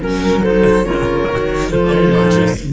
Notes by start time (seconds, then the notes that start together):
0.00 F#3 C#4 A#4
0.42 D#4 A4 C5
0.84 C#3 F4 A#4 C#5
1.30 D#3 F#4
1.70 F3 F4 A4 C5
2.14 D#4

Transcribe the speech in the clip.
oh They're my. not just